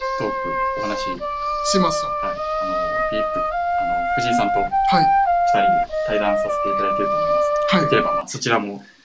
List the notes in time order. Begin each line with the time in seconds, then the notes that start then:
0.00 C5
1.19 D5
2.35 D#5
3.51 F5
4.70 G5
5.26 F5
5.89 D#5
6.47 D5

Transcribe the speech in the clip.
トーク、お話、しました。はい、あの、ピープ、あの、藤井さんとはい。二人で対談させていただいていると思います。はいよければ、まあ、そちらも